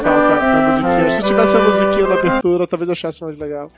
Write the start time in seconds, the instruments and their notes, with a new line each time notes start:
0.00 bassoon B3, clarinet D4, oboe G4, flute D5
0.39 bassoon C4, clarinet C4, flute E5
0.81 bassoon F3, oboe A4, flute F5
1.04 flute E5
1.20 bassoon G3, clarinet G4, oboe B4, flute D5
2.01 bassoon G#3, flute C5, oboe C5
2.23 clarinet C4, oboe F5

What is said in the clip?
falta da musiquinha. Se tivesse a musiquinha na abertura, talvez eu achasse mais legal.